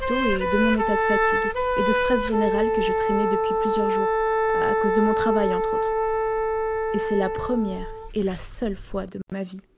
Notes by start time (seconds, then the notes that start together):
0.00 C5
0.39 B4
0.77 A4
1.54 B4
2.31 A4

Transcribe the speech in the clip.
tôt et de mon état de fatigue et de stress général que je traînais depuis plusieurs jours, à cause de mon travail entre autres. Et c'est la première et la seule fois de ma vie